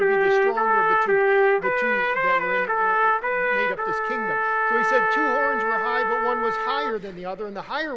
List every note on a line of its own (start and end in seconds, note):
0.00 0.53 G4
0.56 1.08 A4
1.08 1.61 G4
1.62 2.15 B4
2.15 2.39 C5
2.39 2.66 B4
2.68 3.21 A4
3.22 3.75 B4
3.77 6.96 A4